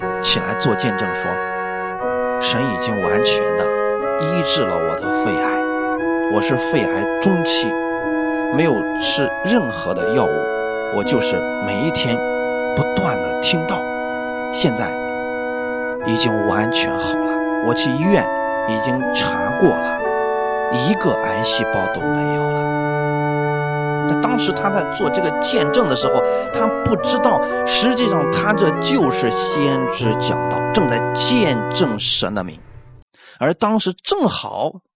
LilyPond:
<<
  \new Staff \with { instrumentName = "trumpet" } { \time 4/4 \tempo 4 = 60 cis''2 dis''2 | e''4 fis''4 gis''2~ | gis''2 fis''2~ | fis''1 |
gis''2 a''4 gis''4 | a''4. g''8 fis''2~ | fis''2 e''4 d''4 | cis''8 d''16 e''16 cis''4 b'2 | }
  \new Staff \with { instrumentName = "horn" } { \time 4/4 ais'2 b'4 c''4 | cis''4 b'2.~ | b'4 cis''2 b'4~ | b'1~ |
b'2 cis''4 d''4~ | d''4 cis''4 a'2~ | a'4 d''4. cis''4 b'8~ | b'8 ais'16 gis'16 ais'4 fis'2 | }
  \new Staff \with { instrumentName = "trombone" } { \time 4/4 fis'2. gis'4~ | gis'4 fis'4 e'2~ | e'2. dis'4~ | dis'1 |
e'2. d'8 e'8 | fis'4 e'4 d'2~ | d'8 e'8 d'8 cis'8 b8 cis'8 d'8 fis'8 | g'8 cis'8 fis'8 e'8 d'2 | }
  \new Staff \with { instrumentName = "tuba" } { \time 4/4 fis2 b4 gis4 | cis'4 dis'4 e'2 | dis'4 cis'4 a4 b4~ | b1 |
e'4 dis'4 cis'4 b4 | a2 d2 | d'8 cis'8 b8 a8 gis8 ais8 b4 | e4 fis4 b,2 | }
>>